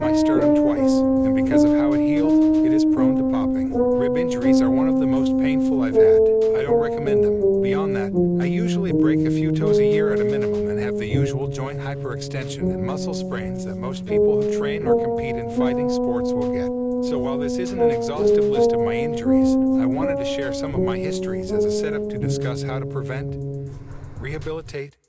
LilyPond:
\new Staff \with { instrumentName = "tuba" } { \time 4/4 \tempo 4 = 81 dis'8 d'8 c'4 d'4 dis'4 | c'4 b4 c'2 | a4 ais8 gis8 g4 f4 | dis4 gis2 cis4~ |
cis4 fis2 gis4 | ais4 b2. | ais8 gis8 ais4 c'4 cis'4 | fis4 gis4 cis2 | }